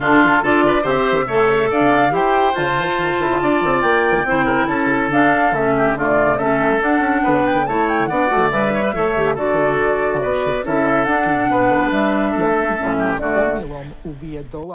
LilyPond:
<<
  \new Staff \with { instrumentName = "flute" } { \time 4/4 \tempo 4 = 141 a'4 d''4 e''2 | f''4 g''4 a''2~ | a''4 g''2 a''4 | f''4 e''4 d''4 e''4 |
fis''4. g''8 a''8 g''8 fis''4 | e''2 d''2~ | d''4 e''4 fis''2 | e''2. d''4 | }
  \new Staff \with { instrumentName = "oboe" } { \time 4/4 f'4 a'8 b'8 c''4 cis''4 | d''4 c''2. | d''2 c''8 ais'8 a'4~ | a'4. g'8 f'4 a'4~ |
a'4 b'4 cis''4 d''4~ | d''8 cis''16 b'16 cis''4 a'2 | b'4 a'2 b'4~ | b'4 a'4. g'8 fis'4 | }
  \new Staff \with { instrumentName = "clarinet" } { \time 4/4 d'4 f'4 g'4 a'4~ | a'4 g'4 f'2~ | f'2 e'2 | d'4 cis'4 a4 cis'4 |
d'2 e'4 d'8 fis'8 | b'4 a'8 g'8 fis'2~ | fis'4 e'4 d'2~ | d'2 cis'4 a4 | }
  \new Staff \with { instrumentName = "bassoon" } { \time 4/4 d4 d'4 c'4 a4 | d'4 e'4 f'4. e'8 | d'8 c'8 ais4 c'4 cis'4 | d'4 a4 d4 a4 |
d'8 cis'8 b4 a4 b8 a8 | g4 a4 d2 | b4 cis'4 d'4 b4 | g4 a4 a,4 d4 | }
>>